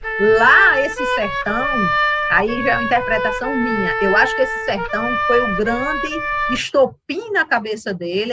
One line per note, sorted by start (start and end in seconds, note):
0.03 0.96 A4
0.96 1.20 B4
1.20 1.45 C#5
1.45 2.43 D5
2.47 2.94 C#5
2.94 3.42 B4
3.42 4.76 A4
4.76 4.88 A#4
4.88 5.61 D5
5.65 6.10 C#5
6.10 6.59 D5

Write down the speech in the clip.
lá, esse sertão, aí já é uma interpretação minha. Eu acho que esse sertão foi o grande estopim na cabeça dele.